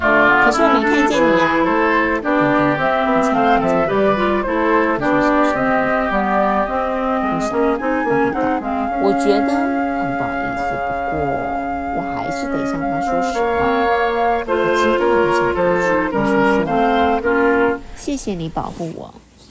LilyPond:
<<
  \new Staff \with { instrumentName = "flute" } { \time 4/4 \tempo 4 = 108 d''4 a'4 b'4 c''4 | d''4 e''4 f''8 e''8 d''4 | c''4 d''4 dis''4 d''4 | dis''2 gis''4 fis''8 f''8~ |
f''1~ | f''2~ f''8 dis''8 f''4~ | f''2 c''4 cis''4 | c''4 ais'4 f''4 ais'4 | }
  \new Staff \with { instrumentName = "oboe" } { \time 4/4 f'4 e'8 a'8 gis'4 a'4 | g'2 c''8 a'8 b'4 | a'4 g'2.~ | g'4 gis'2.~ |
gis'1~ | gis'1 | cis''2 c''4 ais'4 | a'4 ais'4 c''4 f'4 | }
  \new Staff \with { instrumentName = "clarinet" } { \time 4/4 a8 b8 cis'8 d'8 e'2 | d'4 c'2 g'8 f'8 | e'4 d'4 c'4 b4 | c'4. cis'8 dis'8 cis'8 dis'8 c'8 |
cis'1~ | cis'1~ | cis'8 c'8 ais4 f'2~ | f'8 dis'8 cis'4 c'4 cis'4 | }
  \new Staff \with { instrumentName = "bassoon" } { \time 4/4 d4 a4 e4 a4 | b4 c'8 b8 a8 f8 g4 | a4 b4 c'4 g4 | c'4 gis8 ais8 c'8 ais8 c'8 gis8 |
cis'2. cis4~ | cis2 cis'4. c'8 | ais2 a4 ais4 | f4 g4 a4 ais4 | }
>>